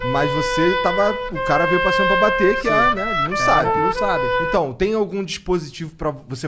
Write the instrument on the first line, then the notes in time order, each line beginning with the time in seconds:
oboe
0.00 B4
1.35 C5
2.64 D5
2.95 E5
3.30 D5
3.63 A4
3.94 B4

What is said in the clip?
mas você tava. O cara veio cima pra bater, que Sim. é, né? Ele não É, sabe. Não sabe. Então, tem algum dispositivo pra você.